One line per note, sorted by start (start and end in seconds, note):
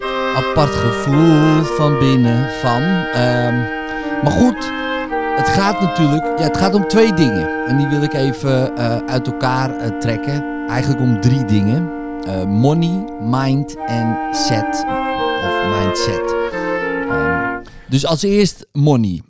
0.00 0.56 C4
0.00 1.08 G4
0.00 0.56 C5
0.00 1.61 D#5
0.56 1.10 G3
0.56 1.11 A#4
1.08 1.65 A3
1.08 2.18 F4
1.08 1.62 C5
1.61 2.20 A#3
1.61 4.51 A#4
1.61 2.17 D5
2.20 3.99 D#4
2.20 6.18 D#4
2.20 4.51 G5
4.00 4.55 D4
4.51 5.09 C4
4.51 5.08 C5
4.51 5.06 G#5
5.08 5.63 A#3
5.08 5.63 G4
5.08 5.64 G5
5.63 6.18 G#3
5.63 6.18 C5
5.63 6.74 F5
6.18 6.75 A#3
6.18 6.72 D4
6.18 14.85 A#4
6.72 8.39 D#3
6.72 8.37 D#4
6.72 8.37 G5
8.37 13.74 A#3
8.37 13.76 D4
8.37 13.73 F5
13.74 14.29 D#4
13.74 15.41 D#4
13.74 15.41 G5
14.32 14.86 D4
14.86 15.13 C4
14.86 16.24 C5
15.18 15.41 A#3
15.41 15.95 A3
15.41 16.50 F4
15.41 15.69 F5
15.69 15.96 D#5
15.95 16.50 A#3
15.95 16.51 C#5
16.25 16.51 A#4
16.50 17.06 F3
16.50 16.77 D#4
16.50 17.06 A4
16.50 16.79 C5
16.78 17.61 C#4
16.78 17.61 A#4
17.07 17.62 A#2
17.07 17.62 F4